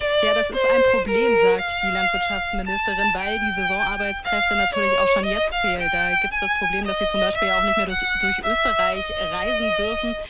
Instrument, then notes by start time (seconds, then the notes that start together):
violin
0.00 D5
0.53 C5
1.07 A#4
1.58 F5
2.66 A5
3.17 G5
4.24 F5
4.72 C#5
5.23 D#5
5.51 F5
5.79 G5
6.31 G#5
6.85 D#5
7.34 E5
7.89 F#5
8.43 E5
8.94 D#5